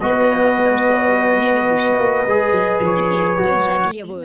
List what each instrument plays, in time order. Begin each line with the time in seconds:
0.00 tuba B3, trombone F#4, horn B4, trumpet D#5
1.98 tuba A#3
2.26 tuba G#3, trombone G#4
2.51 tuba F#3
2.80 tuba F3, trumpet C#5
3.37 tuba F#3, trombone F#4